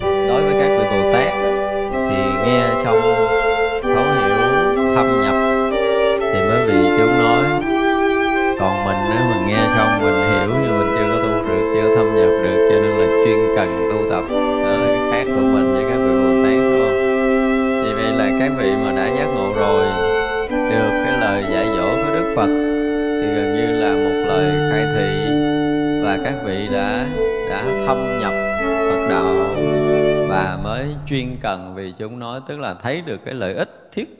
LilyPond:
<<
  \new Staff \with { instrumentName = "violin" } { \time 4/4 \tempo 4 = 63 d''2 e''4 f''4 | g''4 e''4 d''8 e''8 f''4 | g''4 a''4 g''8 f''8 e''4 | c''2. d''4 |
e''1~ | e''8 fis''4 g''4 e''4 fis''8~ | fis''1~ | fis''4 e''2 d''4 | }
  \new Staff \with { instrumentName = "viola" } { \time 4/4 b'2 c''2 | d''4 c''4 ais'8 a'4. | g'8. c''4~ c''16 d''8 c''8 b'4 | a'2. g'4~ |
g'2.~ g'8 c''8~ | c''4. b'4 a'4.~ | a'1 | b'2 a'8 g'8 fis'4 | }
  \new Staff \with { instrumentName = "saxophone" } { \time 4/4 g'2. a'4 | g'2. f'4 | g'4 f'8 e'8 d'4 e'4~ | e'2. d'4 |
c'2.~ c'8 g'8~ | g'8 a'4 d'4 e'4 d'8~ | d'1~ | d'2 cis'4 a4 | }
  \new Staff \with { instrumentName = "tuba" } { \time 4/4 g2 c'8 b8 a4 | b4 c'4 cis'4 d'4 | e'4 f'4 b8 a8 gis4 | a2. b4 |
c'1 | b8 a4 b4 cis'4 d'8~ | d'4. d4 d'4 cis'8 | b8 a8 g4 a4 d4 | }
>>